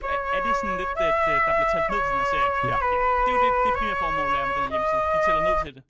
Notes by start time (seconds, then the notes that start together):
0.02 C#5
0.95 E5
1.88 C#5
2.81 B4
3.75 C#5
4.70 D#5